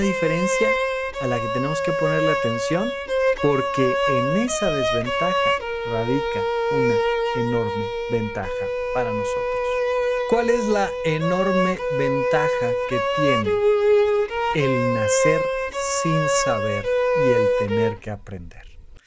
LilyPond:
\new Staff \with { instrumentName = "violin" } { \time 4/4 \tempo 4 = 107 c''2 cis''2~ | cis''4. c''8 cis''2 | dis''4 cis''4 ais'2~ | ais'2. b'4~ |
b'1 | cis''4 b'2 cis''4 | gis'4. ais'8 c''2 | cis''2 b'4. ais'8 | }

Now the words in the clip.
diferencia a la que tenemos que ponerle atención porque en esa desventaja radica una enorme ventaja para nosotros. ¿Cuál es la enorme ventaja que tiene el nacer sin saber y el tener que aprender?